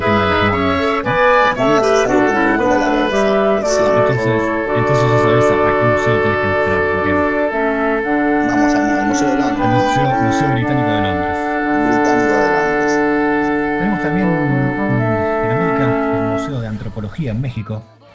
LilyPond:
<<
  \new Staff \with { instrumentName = "flute" } { \time 4/4 \tempo 4 = 116 e''2 gis''4 e''4 | fis''2 e''4 d''4 | cis''4 d''2.~ | d''2~ d''8 e''4 fis''8~ |
fis''2~ fis''8 g''4.~ | g''8 fis''2.~ fis''8~ | fis''1~ | fis''4 e''2. | }
  \new Staff \with { instrumentName = "oboe" } { \time 4/4 b'4 cis''4 d''4 cis''8 b'8 | a'4 b'2 a'4~ | a'1~ | a'1~ |
a'2~ a'8 b'4 a'8~ | a'1~ | a'1~ | a'1 | }
  \new Staff \with { instrumentName = "clarinet" } { \time 4/4 gis'4. a'8 b'4 a'8 g'8 | fis'8 e'8 d'4 g'4 fis'4 | e'4 fis'2.~ | fis'2~ fis'8 cis'4 d'8~ |
d'2.~ d'8 e'8~ | e'8 d'2.~ d'8~ | d'1~ | d'2 cis'2 | }
  \new Staff \with { instrumentName = "bassoon" } { \time 4/4 e'8 dis'8 cis'4 b4 a4 | d'8 cis'8 b8 a8 g4 a4 | a,4 d2.~ | d4. d'4 a4 d8~ |
d8 d'4 cis'4 b4 cis'8~ | cis'8 d'2 d4.~ | d2.~ d8 e8 | fis8 g8 a2. | }
>>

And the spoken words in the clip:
tema de las momias, ¿no? Las momias es algo que me vuela la cabeza, de siempre. Entonces, entonces ya sabes a, qué museo tenés que entrar, Mariano. Vamos al, Museo de Londres. Al museo, museo Británico de Londres. Británico de Londres. Tenemos también en América el Museo de Antropología en México,